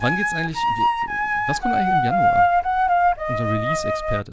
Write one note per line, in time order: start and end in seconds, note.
0.00 0.49 G#5
0.54 1.06 A#5
1.06 1.59 G#5
1.60 2.09 F#5
2.09 2.62 F5
2.62 2.88 F#5
2.88 3.14 F5
3.17 4.22 D#5